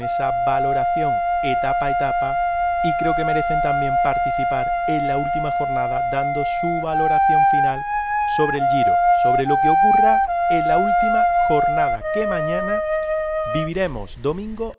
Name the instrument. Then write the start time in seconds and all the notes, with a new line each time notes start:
flute
0.00 F5
6.88 G5
7.71 G#5
8.57 F5
9.44 G5
10.27 F5
12.00 D#5